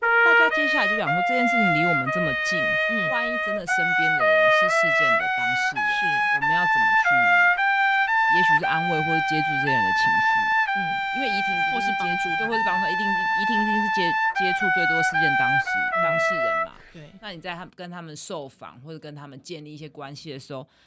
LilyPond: \new Staff \with { instrumentName = "trumpet" } { \time 4/4 \tempo 4 = 115 ais'4 dis''4 f''2 | dis''2. fis''4 | dis''4 e''4 fis''4 gis''4~ | gis''16 a''4~ a''16 f''4 g''4 a''8~ |
a''8 g''2 a''4.~ | a''8 g''2.~ g''8 | a''2.~ a''8 g''8 | fis''4 g''4 fis''8 e''4. | }